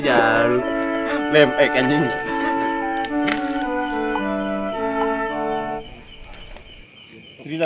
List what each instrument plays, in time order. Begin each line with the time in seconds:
0.00 bassoon B3, clarinet D4, oboe G#4, flute D5
0.55 bassoon C#4, clarinet E4, oboe A4, flute E5
1.10 clarinet D4, bassoon D4, flute F#5
2.23 bassoon C#4, clarinet E4, flute A5
2.81 flute G5
3.07 bassoon D4, clarinet D4, flute F#5
3.36 bassoon C#4
3.61 bassoon B3, oboe B4
3.90 bassoon A3
4.17 bassoon G3, flute E5
4.72 bassoon A3, clarinet C#4, oboe A4
5.26 bassoon D3, clarinet A3, flute F#5